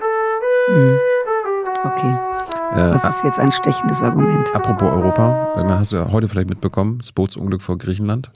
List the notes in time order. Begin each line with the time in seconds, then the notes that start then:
0.00 A4
0.41 B4
1.26 A4
1.45 G4
1.65 F#4
2.48 E4
2.92 F#4
4.19 G#4
4.58 F#4
4.78 E4
4.99 D#4